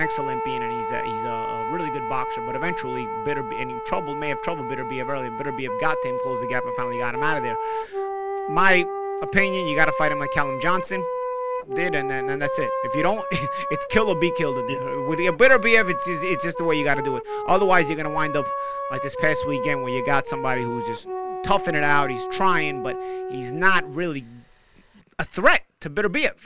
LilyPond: \new Staff \with { instrumentName = "saxophone" } { \time 4/4 \tempo 4 = 80 a'1~ | a'2.~ a'8 b'8~ | b'4. a'4 g'4.~ | g'8 c''2 b'4 g'8~ |
g'8 c''4 cis''4 b'4.~ | b'8 cis''4. b'8 a'8 gis'4 | cis''4. b'4. ais'4 | fis'1 | }